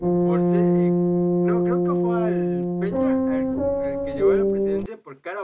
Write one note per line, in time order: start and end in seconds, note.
0.01 2.91 F3
2.91 3.56 C4
3.57 4.18 C#4
4.18 4.82 G3